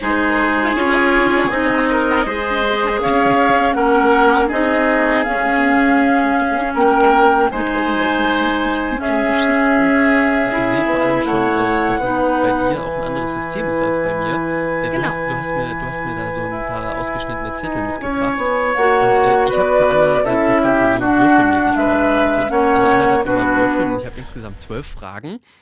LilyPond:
<<
  \new Staff \with { instrumentName = "flute" } { \time 4/4 \tempo 4 = 80 c''4 cis''4 dis''2 | f''4 fis''4 dis''4 f''4~ | f''4 g''4 gis''2 | e''2. fis''4~ |
fis''4 gis''2.~ | gis''1~ | gis''4 fis''4 d''4 e''4 | fis''4 e''4 fis''4 b'4 | }
  \new Staff \with { instrumentName = "oboe" } { \time 4/4 gis'2~ gis'8 ais'8 c''4 | cis''4 ais'4 gis'2~ | gis'4 ais'4 c''2 | gis'2. cis''4 |
b'1~ | b'1 | cis''2 b'4 a'8 g'8 | fis'4 b'4 cis''4 fis'4 | }
  \new Staff \with { instrumentName = "clarinet" } { \time 4/4 dis'4 f'4 dis'4 gis'4~ | gis'4 cis'4 dis'4 cis'4~ | cis'2 dis'2 | cis'2 e'2 |
dis'4 e'2.~ | e'1~ | e'4 fis'2 e'4 | d'2 cis'4 d'4 | }
  \new Staff \with { instrumentName = "bassoon" } { \time 4/4 gis4 cis'4 c'4 gis4 | cis'4 ais4 c'4 cis'4~ | cis'4 ais4 gis2 | cis'2~ cis'8 b8 a4 |
b4 e2.~ | e2 e'4. dis'8 | cis'8 b8 ais4 b4 cis'4 | d'4 gis4 ais4 b4 | }
>>